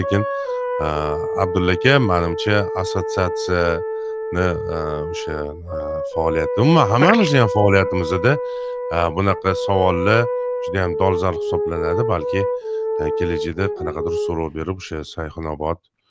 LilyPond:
\new Staff \with { instrumentName = "horn" } { \time 4/4 \tempo 4 = 133 cis''4 b'4 a'2~ | a'1~ | a'1~ | a'8 cis''4 b'2~ b'8~ |
b'1~ | b'8 a'8 b'2. | a'4 gis'4 a'4 b'4 | a'2 gis'8 fis'8 gis'4 | }